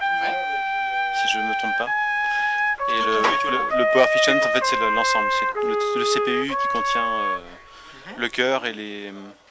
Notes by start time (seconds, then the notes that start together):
0.00 G5
1.85 G#5
2.78 C#5
3.70 D#5
4.61 C5
5.55 G#4
6.49 C#5